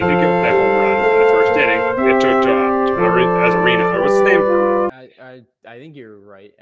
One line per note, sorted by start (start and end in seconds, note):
0.00 0.48 F3
0.00 1.94 A4
0.00 3.92 C5
0.00 1.96 F5
0.48 0.98 G3
0.99 1.48 A3
1.48 1.96 A#3
1.96 2.94 C4
1.96 2.96 G4
1.96 2.46 E5
2.47 4.90 D5
2.96 3.92 F3
2.96 3.94 A4
3.92 4.90 G3
3.92 4.43 G4
3.92 4.90 B4
4.43 4.90 F4